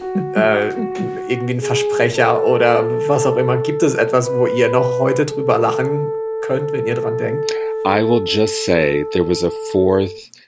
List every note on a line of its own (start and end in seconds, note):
0.00 1.57 F#4
1.58 2.11 G#4
2.13 4.21 A4
4.21 5.26 B4
5.27 10.25 A4